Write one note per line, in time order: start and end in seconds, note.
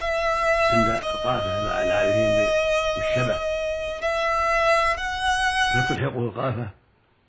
0.00 1.00 E5
1.02 4.01 D#5
4.01 4.96 E5
4.96 5.96 F#5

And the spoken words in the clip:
عند القافة العارفين بالشبه فتلحقه القافة